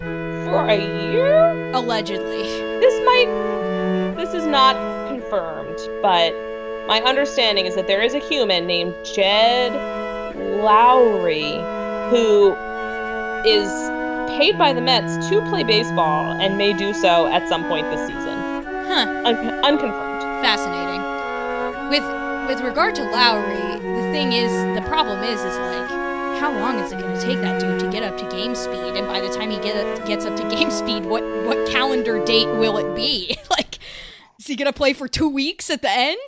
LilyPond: <<
  \new Staff \with { instrumentName = "clarinet" } { \time 4/4 \tempo 4 = 58 b'2 cis''4 d''4 | e''4 cis''2.~ | cis''4 e''4 cis''4 e''4 | fis''2 gis''2~ |
gis''2 fis''4 f''4~ | f''4 fis''4 gis''4 ais''4 | gis''2 fis''4 dis''4~ | dis''4 e''4 cis''4 d''4 | }
  \new Staff \with { instrumentName = "viola" } { \time 4/4 gis'2 a'2 | b'4 a'2.~ | a'4 b'4 a'4 b'4 | cis''4 b'2.~ |
b'2. cis''4~ | cis''2 b'4 ais'4 | dis''4 cis''8 b'8 ais'4 b'4~ | b'2 a'2 | }
  \new Staff \with { instrumentName = "saxophone" } { \time 4/4 e'2. fis'4 | e'1~ | e'1~ | e'4 dis'4 e'2~ |
e'4 d'8 e'8 fis'4 gis'4~ | gis'4 cis'4 f'4 fis'4~ | fis'4 f'4 fis'2~ | fis'4 e'2 f'4 | }
  \new Staff \with { instrumentName = "cello" } { \time 4/4 e2 a4 gis8 fis8 | gis4 a2.~ | a4 gis4 a4 gis4 | a4 b4 e2 |
e'4 b8 cis'8 d'4 cis'4~ | cis'8 b8 ais4 gis4 fis4 | b4 cis'4 fis4 b4~ | b8 a8 gis4 a4 d4 | }
>>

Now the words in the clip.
for a year. Allegedly, this might. This is not confirmed, but my understanding is that there is a human named Jed Lowrie who is paid by the Mets to play baseball and may do so at some point this season. Huh. Un- unconfirmed. Fascinating. With with regard to Lowrie, the thing is, the problem is, is like, how long is it going to take that dude to get up to game speed? And by the time he get gets up to game speed, what what calendar date will it be? like, is he going to play for two weeks at the end?